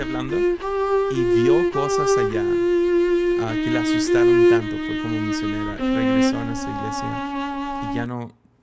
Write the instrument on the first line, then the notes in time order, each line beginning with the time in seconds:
viola
0.00 D#4
0.29 F4
0.61 G4
1.14 F4
1.72 G4
2.31 F4
3.48 D#4
4.06 F4
4.59 D#4
5.78 C4
6.32 C#4